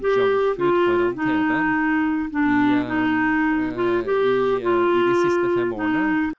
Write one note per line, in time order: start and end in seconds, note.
0.00 0.56 G4
0.56 1.14 F4
1.14 2.29 D#4
2.30 2.85 D4
2.85 3.72 D#4
3.74 4.03 F4
4.04 4.61 G4
4.61 5.75 F4
5.75 6.32 D#4